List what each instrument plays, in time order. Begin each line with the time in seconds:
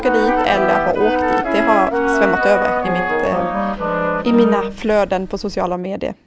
0.00 bassoon B3, clarinet D#4, oboe F#4, flute F#5
0.26 oboe G4
0.35 oboe A4
0.46 bassoon E3, clarinet B3, oboe G4, flute E5
0.94 bassoon B3, clarinet D#4, oboe B4, flute F#5
1.21 oboe A4
1.41 bassoon C#4, clarinet E4, oboe G#4, flute E5
1.89 bassoon A#3, clarinet C#4, oboe F#4, flute F#5
2.12 flute E5
2.35 clarinet B3, bassoon B3, flute D#5
2.81 bassoon F3, oboe G#4, flute C#5
3.08 bassoon D#3
3.29 bassoon F3, clarinet A#3, oboe D#4
3.52 bassoon G3
3.76 clarinet F3, bassoon G#3, oboe D4, flute B4
4.23 bassoon D#3, clarinet G3, oboe D#4, flute A#4